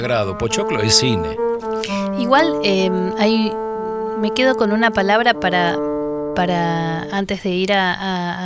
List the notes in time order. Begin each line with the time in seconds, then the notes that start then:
0.00 G#3
0.47 A3
1.35 A#3
1.60 A3
1.87 G3
2.33 D3
2.77 A3
5.31 D3